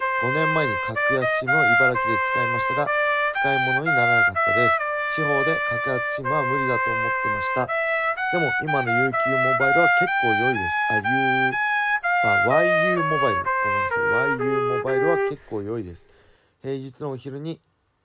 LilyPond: \new Staff \with { instrumentName = "trumpet" } { \time 4/4 \tempo 4 = 125 c''2 d''8 dis''8 f''4 | c''2 d''4 g''4 | f''4 e''4 d''2~ | d''4 c''2. |
e''4 fis''4 g''8 f''8 e''4 | f''4 g''4 gis''4 g''4 | gis''4 f''4 dis''4 cis''4 | c''4 ais'4 gis'4 g'4 | }